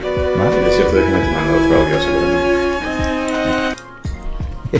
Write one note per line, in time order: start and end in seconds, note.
0.00 0.94 B3
0.00 0.93 F#4
0.00 1.89 B4
0.00 0.94 D5
0.93 1.87 E4
0.93 1.86 E4
0.93 3.28 G#5
1.86 2.80 C#4
1.86 2.79 F4
1.86 2.83 C#5
2.79 3.72 D#4
2.79 3.74 D#5
2.85 3.74 C4
3.28 3.74 F#5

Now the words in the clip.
¿Va? Y de cierto, déjame te mando otro audio saludando a mi perro. Ahí está.